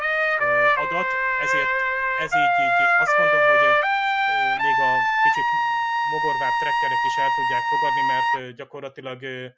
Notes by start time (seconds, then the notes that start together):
0.00 D#5
0.39 D5
0.76 C5
2.31 F5
3.07 D5
3.82 G5
4.58 A5
5.34 A#5